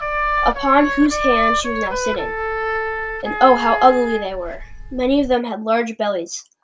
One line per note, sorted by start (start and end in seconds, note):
0.00 0.54 D5
0.54 1.08 C#5
1.10 1.63 D5
1.63 1.90 C#5
1.90 2.17 B4
2.17 3.24 A4
3.24 4.32 G#4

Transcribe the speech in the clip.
upon whose hand she was now sitting. And oh, how ugly they were! Many of them had large bellies.